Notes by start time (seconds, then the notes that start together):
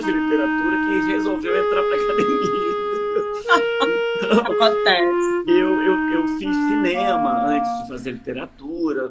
0.00 D#4
1.43 G#4
3.44 A#4
4.47 G#4
4.94 F4
5.44 D#4
6.41 D4
6.90 A#3